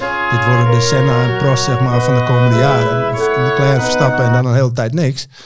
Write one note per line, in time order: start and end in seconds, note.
0.00 0.63 C#4
0.00 1.26 F4
0.00 0.64 G#4
0.00 1.88 C#5
0.64 1.26 A#3
0.64 1.91 A#4
1.26 1.89 F#3
1.26 2.53 F#4
1.88 2.52 B3
1.88 3.12 B4
1.88 2.50 D#5
2.50 3.15 G#3
2.50 3.77 E4
2.50 3.14 E5
3.12 3.79 A3
3.12 3.75 C#5
3.18 4.41 F#5
3.76 4.41 B3
3.76 4.40 D#4
3.76 4.08 B4
4.11 4.41 F#4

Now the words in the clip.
dit worden de Senna en Prost zeg maar, van de komende jaren. Leclerc, Verstappen en dan een hele tijd niks.